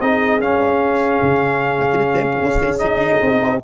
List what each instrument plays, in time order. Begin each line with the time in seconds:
0.00 tuba C4, trombone D#4, horn G#4, trumpet D#5
0.39 tuba C#4, trombone C#4, trumpet F5
1.22 tuba C#3
2.40 tuba C#4
2.78 trombone D#4, trumpet D#5
3.21 tuba C4